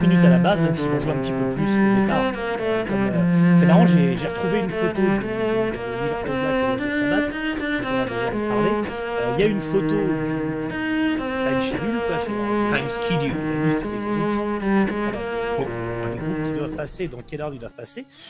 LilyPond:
\new Staff \with { instrumentName = "cello" } { \time 4/4 \tempo 4 = 115 f4 e8 d8 c4 g4 | c'8 ais8 a8 g8 f2 | ais4 a8 g8 a4 ais4 | c'4 d'4 dis'8 d'8 c'8 ais8 |
gis4 ais4 dis2~ | dis8 dis'4 c'4 ais4 gis8~ | gis8 ais4 dis4 gis4. | g8 gis8 ais4 ais,4 dis4 | }